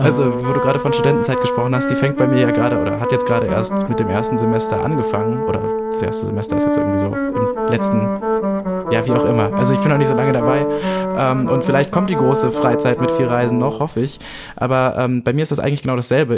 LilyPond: \new Staff \with { instrumentName = "bassoon" } { \time 4/4 \tempo 4 = 139 b,4 b4 ais4 b4 | cis'4 d'2 b4 | fis8 g8 a2.~ | a2. d'4~ |
d'8 cis'8 b8 a8 g4 a8 g8 | fis8 e8 d4 g4 a4 | d4 fis4 gis8 e8 fis8 gis8 | a4 d4 e4 a,4 | }